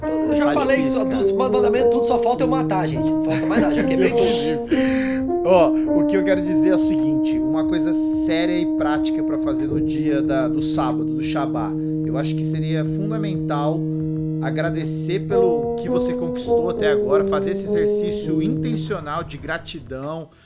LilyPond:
\new Staff \with { instrumentName = "tuba" } { \time 4/4 \tempo 4 = 102 dis'8 d'8 c'4 g8 gis8 ais4 | dis4 dis'4 d'8 c'8 ais4 | c'4 f'8 dis'8 d'4 dis'4~ | dis'1~ |
dis'8 dis2.~ dis8~ | dis1~ | dis2 ais4 b4 | ais8 gis8 g4 gis4 dis4 | }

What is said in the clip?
tá- eu já Tá falei difícil, que só, dos mandamentos tudo só falta eu matar, gente. Não falta mais nada, já quebrei tudo. Ó, o que eu quero dizer é o seguinte: uma coisa séria e prática pra fazer no dia da- do sábado, do Shabá. Eu acho que seria fundamental agradecer pelo que você conquistou até agora, fazer esse exercício intencional de gratidão,